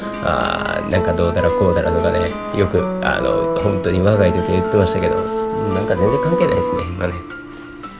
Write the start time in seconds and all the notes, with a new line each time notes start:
0.00 G#3
0.93 A3
1.36 B3
1.83 A3
2.28 G#3
2.72 F#3
3.16 E3
4.12 A3
5.93 B3